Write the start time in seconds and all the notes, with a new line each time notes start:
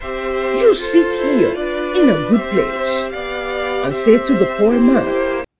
0.00 C4 G4 C5 E5
0.76 F4 A4 C5
1.17 E4
1.54 D4 B4 D5
2.32 C4 G4 C5 E5
3.09 B3 D5 F5
3.89 C4 C5 E5
4.67 E4 G4 C5
5.06 A#3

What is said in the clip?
You sit here in a good place, and say to the poor man,